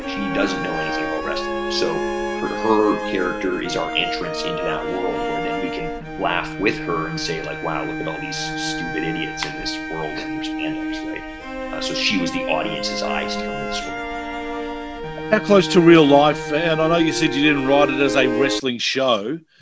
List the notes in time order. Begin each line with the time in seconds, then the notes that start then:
0.00 A#3 C#4 C#5 G5
0.61 D#4
1.22 G#3 F4 G#5
2.44 D#4 C5
3.61 A#3 A#4 F5
4.21 D#5
4.80 D4 F5
6.00 D#3 D#4 G5
9.62 D#4
11.40 C4 C5
12.62 G#3 F5
13.81 A#3 D4 A#4
15.02 D#3 D#4 G5
16.80 F4
17.42 D#4 G4
17.98 G#4 C5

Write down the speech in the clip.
She doesn't know anything about wrestling. So her, her character is our entrance into that world where then we can laugh with her and say like, wow, look at all these stupid idiots in this world and their spandex, right? Uh, so she was the audience's eyes to come into the story. How close to real life? And I know you said you didn't write it as a wrestling show,